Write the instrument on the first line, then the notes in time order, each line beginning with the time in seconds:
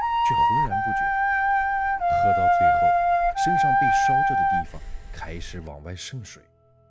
flute
0.00 A#5
0.69 G5
1.99 F5
3.34 G5